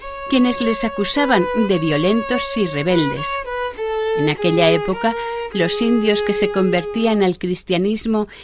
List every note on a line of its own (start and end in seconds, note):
0.00 1.14 C#5
1.14 1.70 B4
1.70 2.87 C#5
2.88 3.16 B4
3.16 3.44 C#5
3.44 3.74 B4
3.77 4.35 A4
4.37 4.92 G#4
4.92 5.50 A#4
5.51 7.26 G#4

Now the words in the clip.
quienes les acusaban de violentos y rebeldes. En aquella época, los indios que se convertían al cristianismo